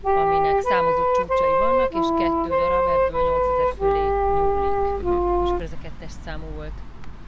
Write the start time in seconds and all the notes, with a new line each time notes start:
0.03 G4
0.62 B4
1.28 C5
1.89 E4
2.48 C5
3.11 B4
3.77 G4
4.99 F4